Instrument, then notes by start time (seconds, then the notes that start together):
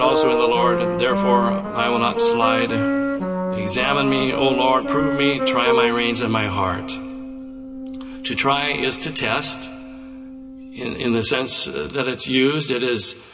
bassoon
0.00 D#3
0.53 F3
1.09 G3
1.62 G#3
2.14 A#3
2.39 C4
2.68 C#4
3.19 F#3
3.75 G#3
4.27 C#3
4.82 C#4
5.37 C4
5.63 A#3
5.90 C4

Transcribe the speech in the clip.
also in the Lord, therefore I will not slide. Examine me, O Lord, prove me, try my reins and my heart. To try is to test, in, in the sense that it's used, it is